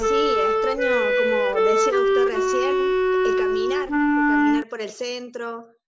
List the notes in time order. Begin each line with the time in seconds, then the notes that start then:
0.01 A4
0.77 B4
1.54 A4
1.91 G4
2.31 F#4
3.88 D4